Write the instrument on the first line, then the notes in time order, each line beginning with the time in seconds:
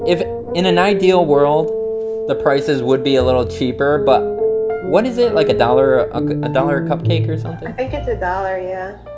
tuba
0.00 A#3
0.46 B3
0.63 A3
0.86 G3
1.27 A3
3.93 G#3
4.37 A3
4.82 F#3
5.26 G#3
5.67 A3
6.14 D3
6.56 E3
7.02 A2